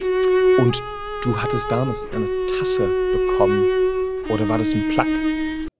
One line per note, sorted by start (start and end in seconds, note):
0.01 0.68 F#4
0.68 2.10 G#4
2.12 4.24 F#4
4.25 5.66 D#4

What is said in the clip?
und du hattest damals eine Tasse bekommen. Oder war das ein Plug?